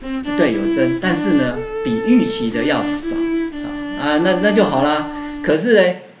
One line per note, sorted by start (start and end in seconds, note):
0.02 0.25 C4
0.25 0.50 D4
0.50 1.01 E4
1.02 1.50 D4
1.50 2.51 A4
2.51 3.02 D4
3.02 3.52 E4
3.52 5.52 D4